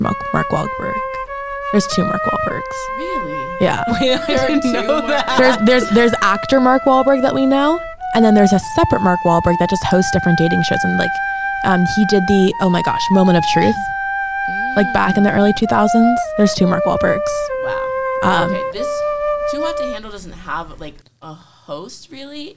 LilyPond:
\new Staff \with { instrumentName = "flute" } { \time 4/4 \tempo 4 = 96 cis''4 c''4 cis''4 dis''4 | c''2 f''8 e''4.~ | e''1~ | e''8. fis''4 a''2 g''16~ |
g''1 | ais''4 gis''4 g''2~ | g''4 f''4 dis''8 d''4. | c''2 d''2 | }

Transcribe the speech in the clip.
Mark, Mark Wahlberg. There's two Mark Wahlbergs. Really? Yeah. Wait, I there didn't two know that. There's there's there's actor Mark Wahlberg that we know, and then there's a separate Mark Wahlberg that just hosts different dating shows. And like, um, he did the oh my gosh, Moment of Truth, like back in the early 2000s. There's two Mark Wahlbergs. Wow. Um, okay, this Too Hot to Handle doesn't have like a host really.